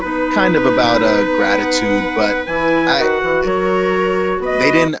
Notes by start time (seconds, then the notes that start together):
0.00 B3 D#4 B4
1.38 F#5
2.46 E3 E4 G#5
2.96 D#3 F#4 F#5
3.23 E3
3.43 F#3 A#4 C#5
4.39 B3 B4 D#5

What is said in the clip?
kind of about uh, gratitude, but I they didn't.